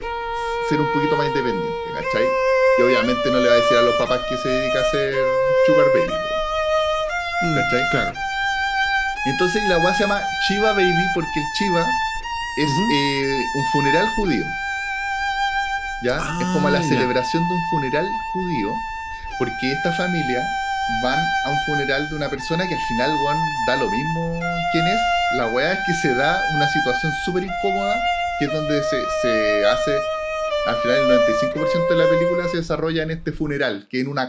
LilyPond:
\new Staff \with { instrumentName = "violin" } { \time 4/4 \tempo 4 = 59 ais'2 c''4 d''4 | dis''4 c''4 dis''4 f''4 | g''4 gis''4 g''4 a''4 | ais''4 a''4 g''2 |
a''2. g''4~ | g''2 a''2 | f''4 g''2 f''4 | dis''2 d''4 c''4 | }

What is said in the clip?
ser un poquito más independiente, ¿cachai? Y obviamente no le va a decir a los papás que se dedica a ser sugar baby, mm, ¿cachai? claro. Entonces la weá se llama Chiva Baby porque el Chiva es eh, un funeral judío. ¿Ya? es como la ah, celebración de un funeral judío porque esta familia van a un funeral de una persona que al final, weón, da lo mismo quién es. La weá es que se da una situación súper incómoda, que es donde se, se hace al final el 95% de la película se desarrolla en este funeral, que en una